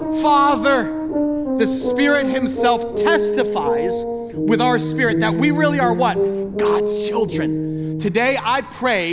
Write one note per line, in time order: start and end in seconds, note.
0.00 1.08 D#4
1.11 1.44 D4
1.44 1.80 C4
1.83 2.19 B3
2.19 2.55 C4
2.56 2.92 A#3
2.93 3.63 G#3
3.63 4.33 A#3
4.33 5.05 D#3
5.08 5.80 E3
5.80 6.13 F3
6.13 6.50 G3
6.54 7.26 G#3
7.28 8.01 D#3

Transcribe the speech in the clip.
Father. The Spirit Himself testifies with our spirit that we really are what? God's children. Today, I pray